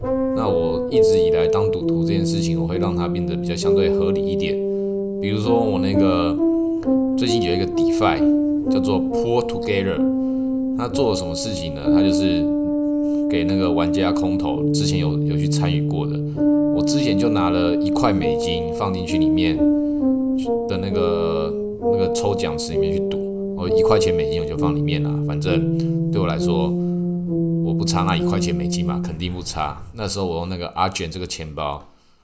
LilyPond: \new Staff \with { instrumentName = "tuba" } { \time 4/4 \tempo 4 = 66 c'8 b8 a4 e4 f4 | g2 c'8 d'8 e'8 c'8 | f'8 e'8 d'8 c'8 ais4 c'4 | cis'4 d'2. |
d2 d'2 | ais4 dis'8 d'8 c'8 ais8 gis4 | ais4 g4 a4 d4 | e4 f4 e4 f4 | }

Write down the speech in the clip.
那我一直以来当赌徒这件事情，我会让它变得比较相对合理一点。比如说我那个 最近有一个 DeFi 叫做 Pull Together，他做了什么事情呢？他就是给那个玩家空投，之前有有去参与过的。我之前就拿了一块美金放进去里面的那个那个抽奖池里面去赌。我一块钱美金我就放里面了，反正对我来说我不差那一块钱美金嘛，肯定不差。那时候我用那个阿卷这个钱包，